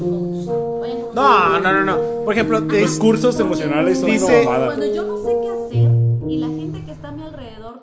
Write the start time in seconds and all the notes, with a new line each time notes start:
0.00 F3
0.47 A#3
1.18 G#3
1.44 G3
1.66 D#3
1.90 A#3
2.38 D#3
3.35 D#4
3.77 C4
4.27 A#3
4.74 G#3
5.23 A#3
5.73 A#2
6.21 D#3